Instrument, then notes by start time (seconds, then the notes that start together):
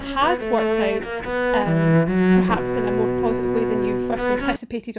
cello
0.00 C#4
0.23 B3
0.40 A3
1.02 A#3
1.24 B3
1.65 E3
2.07 F#3
2.55 B2
4.17 B3
4.39 C#4